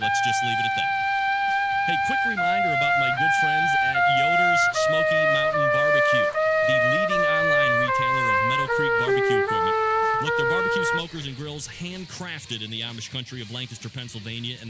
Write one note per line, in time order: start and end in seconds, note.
0.00 2.36 G5
2.36 3.15 F5
3.16 3.94 G5
3.94 4.73 F5
4.74 5.52 D#5
5.52 6.31 D5
6.33 7.08 D#5
7.08 7.87 D5
7.87 8.66 C5
8.68 9.07 A#4
9.07 9.47 G4
9.47 10.25 A4
10.25 11.04 A#4